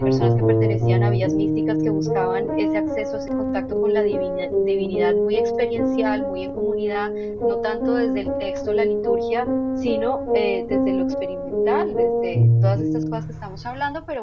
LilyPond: \new Staff \with { instrumentName = "tuba" } { \time 4/4 \tempo 4 = 146 c8 ais,8 a,4 ais,4 dis4~ | dis4 ais4 dis'4 cis'4 | c'4 gis4 cis'4 g4 | gis4 ais4 c'4 cis'4 |
gis2 ais4 c'4 | cis'4 gis4 ais4 c'4 | cis'4 ais4 c'4 cis'4 | gis4 ais4 ais,4 dis4 | }